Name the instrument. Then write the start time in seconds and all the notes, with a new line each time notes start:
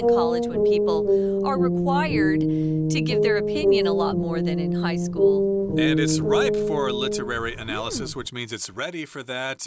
tuba
0.00 A#3
0.53 G#3
1.04 G3
1.55 F3
2.09 D#3
3.08 G#3
3.61 G3
4.11 F3
5.17 G3
5.69 D#3
6.23 G#3